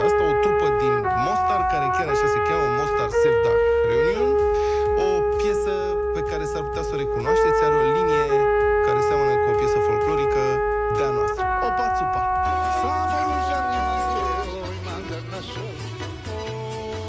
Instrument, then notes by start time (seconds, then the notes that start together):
trombone
0.00 G#4
1.03 F#4
2.08 G#4
3.11 A#4
4.15 G#4
7.25 A4
8.28 G#4
11.37 F#4